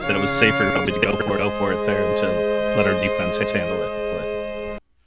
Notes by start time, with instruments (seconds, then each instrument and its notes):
0.00 cello C#3, viola G#4, violin C#5 F5
0.87 cello G#3, violin C5 D#5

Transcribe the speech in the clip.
That it was safer probably to go for it, go for it there, and to let our defense handle it. But